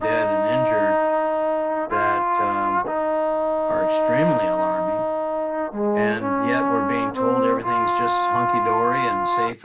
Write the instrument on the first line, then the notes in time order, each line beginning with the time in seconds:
trombone
0.00 D#4
1.90 F4
2.87 D#4
5.72 G#3
6.19 C#4
7.13 C4
7.61 F4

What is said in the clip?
dead and injured that um, are extremely alarming. And yet we're being told everything's just hunky dory and safe